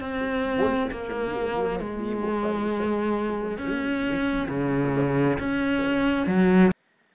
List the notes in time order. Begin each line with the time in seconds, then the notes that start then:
0.00 C4
0.91 A#3
1.79 G#3
3.57 C#4
4.48 C#3
5.39 C#4
6.26 F#3